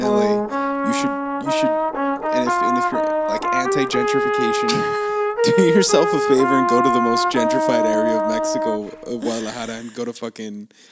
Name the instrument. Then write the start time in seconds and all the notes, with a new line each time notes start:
trombone
0.00 G#3
0.49 C#4
1.45 D#4
1.95 C#4
2.22 D#4
2.46 F4
2.93 D#4
3.42 F4
3.64 G4
3.92 G#4
5.37 A#4
5.88 G#4
6.38 F4
7.34 D#4